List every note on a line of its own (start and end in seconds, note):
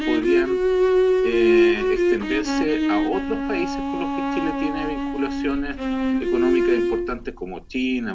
0.00 0.22 D#4
0.23 0.44 F4
0.44 1.31 F#4
1.31 1.75 F4
1.77 1.96 F#4
1.96 2.18 F4
2.22 2.44 D#4
2.44 2.66 C#4
2.66 3.11 D#4
3.11 5.77 C#4
5.77 6.21 C4
6.22 7.11 F4